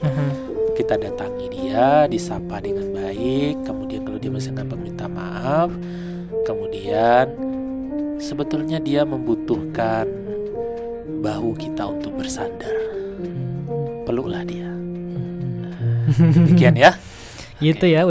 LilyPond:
\new Staff \with { instrumentName = "tuba" } { \time 4/4 \tempo 4 = 114 c'4 a4 b4 c'4 | f4 g4 c'2 | c4 f2. | a4 ais4 c'4 d'4 |
dis'2 dis8 f8 g8 gis8 | ais4 dis4 dis'8 d'8 c'8 ais8 | a8 g8 f4 ais4 f4~ | f2 ais,2 | }